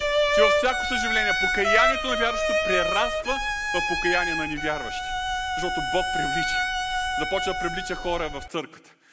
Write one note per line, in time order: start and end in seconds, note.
0.00 0.63 D5
0.68 1.64 F#5
1.64 1.92 E5
1.92 3.23 D#5
3.24 4.55 G#5
4.56 8.48 F#5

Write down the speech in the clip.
че във всяко съживление покаянието на вярващото прераства в покаяние на невярващи. Защото Бог привлича. Започва да привлича хора в църквата